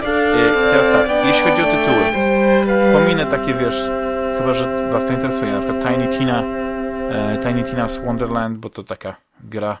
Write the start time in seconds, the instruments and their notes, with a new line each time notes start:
0.00 cello D4, horn A4, violin D5, oboe F5
0.54 cello C4
1.06 cello B3, horn D4, oboe G5
1.60 cello A3
2.11 cello G3, horn G4, violin C5
2.65 violin B4, oboe F5
3.16 cello C4, violin C5, oboe E5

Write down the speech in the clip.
Yy, I teraz tak, jeśli chodzi o tytuły, pominę takie, wiesz, chyba, że was to interesuje, na przykład Tiny Tina, e, Tiny Tina's Wonderland, bo to taka gra.